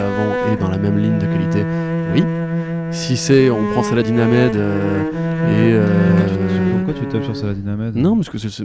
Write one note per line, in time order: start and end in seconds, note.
0.00 0.57 B3
0.57 3.36 E3
3.38 3.96 G#3
3.96 4.55 A3
4.55 5.13 D#3
5.13 5.71 E3
5.71 6.30 F3
6.31 6.89 F#3
6.90 7.49 C#3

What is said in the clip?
avant et dans la même ligne de qualité, oui. Si c'est on prend Saladin Ahmed euh, et. pourquoi, pourquoi tu- euh, tu, pourquoi tu tapes sur Saladin Ahmed Non, parce que c'est